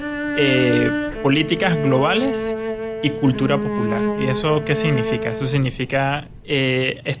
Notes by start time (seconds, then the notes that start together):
0.00 D4
1.14 A3
3.32 G#3
4.43 A3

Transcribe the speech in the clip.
eh, políticas globales y cultura popular. ¿Y eso qué significa? Eso significa eh,